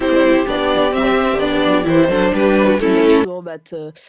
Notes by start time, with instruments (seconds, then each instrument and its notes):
0.00 cello C4, viola E4, violin G4 C5
0.46 cello B3, viola D4, violin D5
0.91 viola C4, cello C4, violin E5
1.38 cello B3, viola D4, violin D5
1.84 cello E3, viola E4, violin C5
2.09 cello F#3, viola D4, violin A4
2.32 cello G3, violin G4 B4
2.65 violin F#4
2.78 cello A3, viola C#4, violin E4 A4